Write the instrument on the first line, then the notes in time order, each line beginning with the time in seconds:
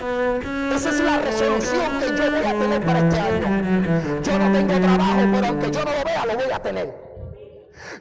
cello
0.00 B3
0.44 C#4
0.83 D4
1.23 A3
1.64 B3
1.85 C#4
2.03 D4
2.42 G#3
2.83 E3
3.21 A3
3.44 G3
3.64 F#3
3.85 E3
4.03 D3
4.29 G3
4.67 F#3
5.03 G3
5.46 D3